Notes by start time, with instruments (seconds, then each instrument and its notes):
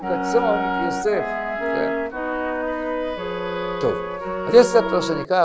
0.00 bassoon F#3, clarinet C#4, oboe A#4, flute F#5
1.04 bassoon G#3, clarinet B3, oboe G#4, flute E5
1.56 bassoon A#3, clarinet C#4
2.10 bassoon B3, clarinet D#4, oboe F#4, flute D#5
2.66 oboe B4
3.16 bassoon F3, clarinet G#4, flute C#5
4.19 bassoon F#3, clarinet F#4, oboe A#4
4.72 clarinet E4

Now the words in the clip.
כצאן יוסף, כן? טוב, אז יש ספר שנקרא